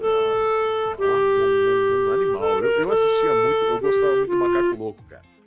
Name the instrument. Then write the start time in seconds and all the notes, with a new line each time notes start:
clarinet
0.00 A4
0.98 G4
2.39 A4
2.61 A#4
2.87 A4
3.81 G4
4.26 F4